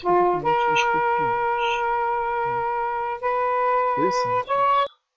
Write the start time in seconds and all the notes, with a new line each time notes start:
0.02 F4
0.43 A#4
3.20 B4
4.46 C#5